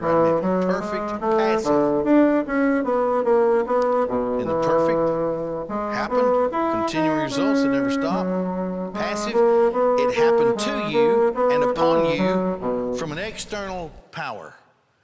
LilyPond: \new Staff \with { instrumentName = "bassoon" } { \time 4/4 \tempo 4 = 148 e4 fis4 gis4 a4 | d4 d'4 cis'4 b4 | ais4 b4 b,4 e4~ | e2 gis4 b4 |
e'4 dis'4 cis'2 | fis2 gis4 ais4 | b4 ais4 gis4 ais4 | b4 e4 fis4 b,4 | }